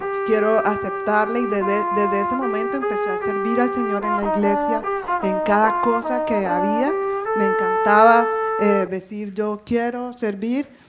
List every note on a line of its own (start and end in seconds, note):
0.00 1.61 G4
1.61 2.41 F4
2.41 2.80 G4
2.80 3.20 G#4
3.20 4.01 G4
4.02 4.22 F4
4.24 4.41 D#4
4.41 4.82 D4
4.83 5.03 G4
5.07 5.21 F4
5.21 5.61 D#4
5.65 6.03 F4
6.03 6.43 D#4
6.47 6.85 D4
6.85 7.25 G4
7.25 8.86 A4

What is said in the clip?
quiero aceptarle y desde, desde ese momento empecé a servir al Señor en la iglesia, en cada cosa que había. Me encantaba eh, decir, yo quiero servir.